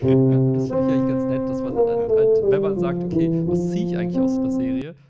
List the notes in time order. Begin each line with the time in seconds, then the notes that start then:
0.02 C3
0.69 C4
1.75 A#3
2.08 A3
2.41 G3
2.76 F3
3.12 E3
3.46 F3
4.13 C4